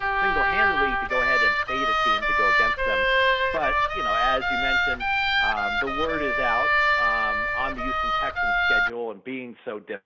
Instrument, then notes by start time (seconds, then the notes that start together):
oboe
0.00 G4
1.09 D5
1.67 D#5
2.21 D5
2.77 C5
3.62 D5
3.88 D#5
4.40 F5
4.99 G5
5.56 F5
5.86 D#5
6.08 D5
7.77 D#5
8.35 F5